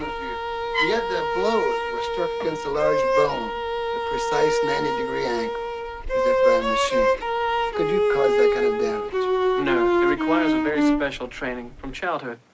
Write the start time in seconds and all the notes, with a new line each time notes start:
0.00 A#4
2.79 C5
3.28 A#4
6.09 C5
6.62 C#5
6.90 C5
7.20 A#4
7.72 G#4
9.12 F#4
9.66 F4
10.17 D#4
10.74 D4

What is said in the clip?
was used. Yet the blows were struck against a large bone, a precise 90 degree angle, as if by a machine. Could you cause that kind of damage? No, it requires a very special training from childhood.